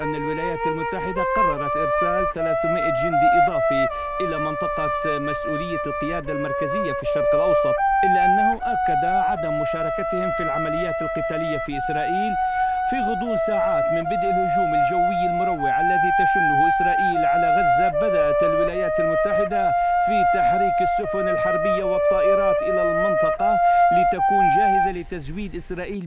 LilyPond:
\new Staff \with { instrumentName = "flute" } { \time 4/4 \tempo 4 = 77 ais'4. c''8 d''4 e''4 | f''8 e''8 d''2. | cis''4 d''4 g''4 fis''4 | e''2. fis''4~ |
fis''4 e''4 f''2 | g''2 f''4 d''4 | dis''4 f''2 dis''4 | d''4 dis''4 f''4 g''4 | }